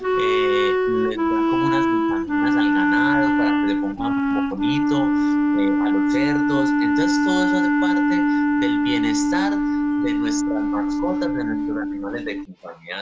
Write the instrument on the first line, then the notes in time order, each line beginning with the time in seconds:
clarinet
0.00 F#4
1.13 E4
2.25 D4
3.95 C#4
4.55 D4